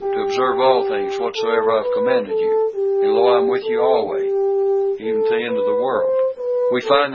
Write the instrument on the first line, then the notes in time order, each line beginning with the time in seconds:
horn
0.00 G4
1.35 A4
1.81 B4
2.27 A4
2.73 G4
3.62 A4
4.07 G4
5.02 A4
5.44 B4
5.90 C5
6.36 B4
6.82 A4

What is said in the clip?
to observe all things whatsoever I've commanded you. And lo, I'm with you always, even to the end of the world. We find